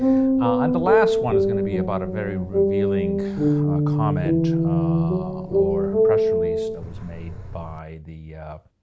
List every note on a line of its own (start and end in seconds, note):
0.00 0.42 C4
0.42 0.85 B3
0.85 1.27 A3
1.30 1.70 G3
1.70 2.52 F#3
2.52 3.36 G3
3.36 4.21 D3
4.24 5.08 E3
5.08 5.50 F#3
5.51 5.92 G3
5.92 6.76 A3